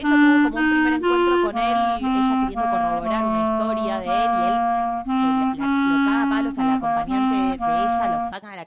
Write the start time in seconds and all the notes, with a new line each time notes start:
0.01 D4
0.52 D#4
1.00 F4
1.51 A#3
2.00 C4
2.53 A#3
3.02 A3
4.04 A#3
5.05 C4
5.57 C#4
6.54 C4
6.79 A#3
7.06 C4
7.58 A#3